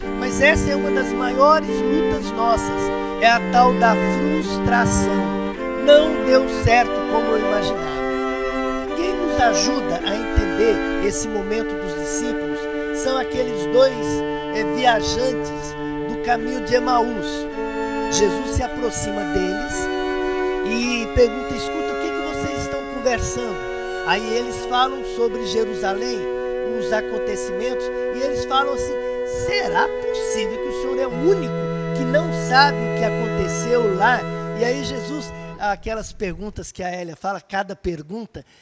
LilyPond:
<<
  \new Staff \with { instrumentName = "violin" } { \time 4/4 \tempo 4 = 54 g'4. a'8 ais'4 c''4 | ais'4 c''4 d''4 e''4 | d''4 g''4 fis''2~ | fis''2.~ fis''8. a''16~ |
a''8. fis''2 f''4~ f''16~ | f''8. fis''2 dis''4~ dis''16~ | dis''1 | e''1 | }
  \new Staff \with { instrumentName = "violin" } { \time 4/4 d'2 g'4 a'4 | g'4 f'4 g'2~ | g'4 a'2.~ | a'1~ |
a'4.~ a'16 b'4 cis''4~ cis''16~ | cis''2~ cis''8. b'4~ b'16~ | b'1~ | b'1 | }
  \new Staff \with { instrumentName = "viola" } { \time 4/4 ais4. c'8 d'4 dis'4 | d'4 c'4 d'4 c'4 | d'4 e'4 d'2~ | d'2.~ d'8. a16~ |
a8. d'4 fis'4 gis'4~ gis'16~ | gis'8. fis'2.~ fis'16~ | fis'2~ fis'8 gis'8 a'8 fis'8 | gis'1 | }
  \new Staff \with { instrumentName = "cello" } { \time 4/4 g2. fis4 | g4 a4 b4 c'4 | b4 cis'4 d'2 | d2~ d8. d'4 cis'16~ |
cis'8. d'2 cis'4~ cis'16~ | cis'8. ais2 b4~ b16~ | b1 | e1 | }
>>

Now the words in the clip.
mas essa é uma das maiores lutas nossas, é a tal da frustração. Não deu certo como eu imaginava. Quem nos ajuda a entender esse momento dos discípulos são aqueles dois é, viajantes do caminho de Emaús. Jesus se aproxima deles e pergunta: escuta, o que, que vocês estão conversando? Aí eles falam sobre Jerusalém, os acontecimentos, e eles falam assim: será possível que o Senhor é o único que não sabe o que aconteceu lá? E aí Jesus, aquelas perguntas que a Hélia fala, cada pergunta,